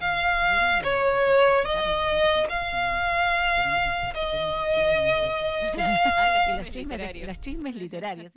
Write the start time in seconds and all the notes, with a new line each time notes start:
0.00 F5
0.83 C#5
1.64 D#5
2.49 F5
4.14 D#5
5.77 F5